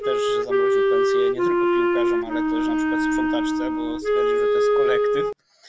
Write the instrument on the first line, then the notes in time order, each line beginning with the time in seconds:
clarinet
0.00 G#4
0.48 G4
1.35 F4
2.26 D#4
4.01 G#4